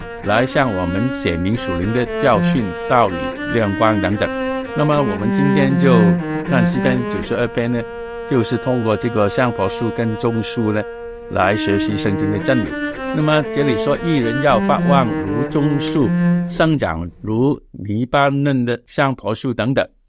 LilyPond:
\new Staff \with { instrumentName = "cello" } { \time 4/4 \tempo 4 = 116 ais8 c'8 cis'2 c'8 ais8 | a8 f8 ais4 c'8 d'8 dis'4 | c'4 ais8 gis8 g4 f4 | dis8 f8 g8 gis8 ais2~ |
ais1~ | ais2 dis'4 dis4 | dis'8 d'8 c'8 ais8 a4 ais8 d'8 | g8 f8 dis8 d8 dis4 f4 | }